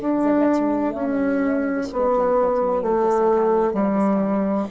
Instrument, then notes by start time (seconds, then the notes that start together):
bassoon
0.00 D4
0.94 C#4
1.91 B3
2.82 A3
3.73 G3